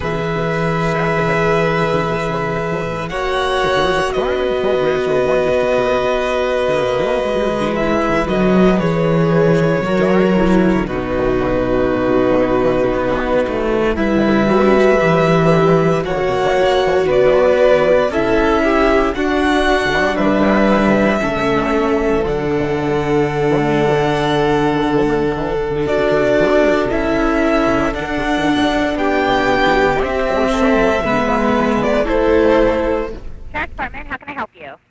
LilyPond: <<
  \new Staff \with { instrumentName = "violin" } { \time 4/4 \tempo 4 = 58 e''2. fis''4 | dis''2.~ dis''8 e''8 | dis''8 cis''2 b'4.~ | b'4. e''2 fis''8~ |
fis''8 d''4 e''4 fis''4 e''8~ | e''4. fis''2~ fis''8~ | fis''4 d''4 e''4 fis''4 | g''4 e''4.~ e''16 d''16 c''4 | }
  \new Staff \with { instrumentName = "violin" } { \time 4/4 b'2. cis''4 | b'1~ | b'4. ais'4 fis'4.~ | fis'4. b'2 cis''8~ |
cis''8 b'4 a'8 g'8 fis'4 b'8~ | b'8 a'2.~ a'8~ | a'1 | g'4. a'8 b'4 a'4 | }
  \new Staff \with { instrumentName = "viola" } { \time 4/4 gis'2. fis'4~ | fis'2.~ fis'8 e'8 | fis'8 gis'4 fis'8 e'8 dis'4.~ | dis'4. e'8 fis'8 g'4 fis'8~ |
fis'4. e'4 d'4.~ | d'8 cis'4 d'2~ d'8~ | d'4 fis'4 e'4 d'4~ | d'4 c'4 b4 e'4 | }
  \new Staff \with { instrumentName = "cello" } { \time 4/4 e2. ais4 | b2~ b8 ais8 gis4 | fis8 e4 fis4 b,4.~ | b,8 b8 a8 g4 e4 ais8~ |
ais8 b4 cis'4 d'4 g8~ | g8 a4 d2~ d8~ | d4 d'4 cis'4 d'4 | b4 c'4 gis4 a4 | }
>>